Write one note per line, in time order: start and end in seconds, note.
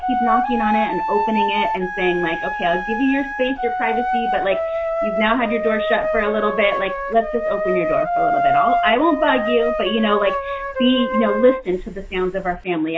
0.00 0.43 F#5
0.43 0.88 G#5
0.88 1.77 A5
1.79 3.56 G#5
3.56 4.45 F#5
4.47 5.37 E5
5.38 6.24 D#5
6.24 7.14 C#5
7.18 8.04 D#5
8.04 8.94 F5
8.95 9.84 D#5
9.84 10.74 C#5
10.74 11.64 C5